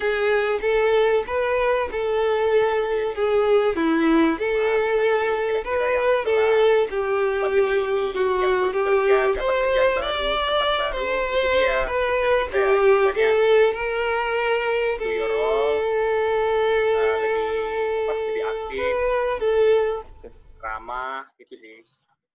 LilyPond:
\new Staff \with { instrumentName = "violin" } { \time 4/4 \tempo 4 = 96 gis'4 a'4 b'4 a'4~ | a'4 gis'4 e'4 a'4~ | a'4 b'4 a'4 g'4~ | g'4 fis'4 g'4 c''4 |
d''4. c''4. b'4 | g'4 a'4 ais'2 | a'1~ | a'2 b'4 a'4 | }